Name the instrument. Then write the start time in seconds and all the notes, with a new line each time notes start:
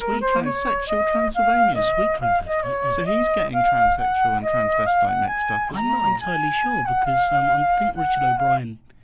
flute
0.00 A#4
0.21 C5
0.44 C#5
0.87 D#5
1.34 F5
1.74 D#5
2.20 F5
2.46 D#5
2.62 C#5
3.05 D#5
3.53 F5
3.97 F#5
4.42 D#5
4.86 F5
5.06 F#5
5.27 G#5
5.75 A#5
6.20 G#5
6.85 F#5
7.05 F5
7.94 F#5
8.38 F5